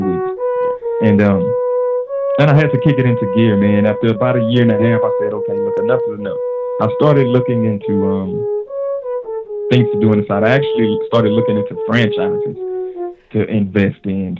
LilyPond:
\new Staff \with { instrumentName = "horn" } { \time 4/4 \tempo 4 = 146 fis'4 b'4 ais'4 b'4~ | b'4 cis''4 b'2~ | b'2 cis''4 b'4~ | b'4 ais'2 b'4~ |
b'2. a'4 | gis'4 cis''4 b'8 a'8 gis'4~ | gis'4 a'2 b'4~ | b'8 a'8 gis'4. fis'4 f'8 | }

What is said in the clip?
weeks. Yeah. And um, and I had to kick it into gear, man. After about a year and a half, I said, okay, look, enough is enough. I started looking into um things to do on the side. I actually started looking into franchises to invest in.